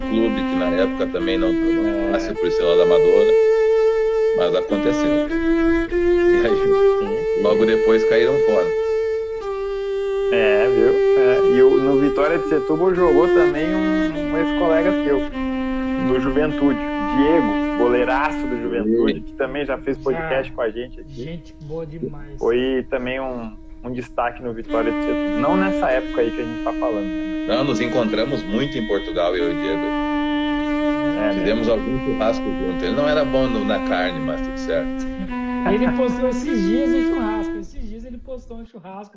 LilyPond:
\new Staff \with { instrumentName = "viola" } { \time 4/4 \tempo 4 = 51 c'4 e'4 a'2 | d'8 e'8 f'8 g'8 a'2 | g'2. f'8 dis'8 | d'4 c'4 d'2 |
dis'1~ | dis'4 d'4 dis'2~ | dis'4 d'2 c'4~ | c'2 b4 e'4 | }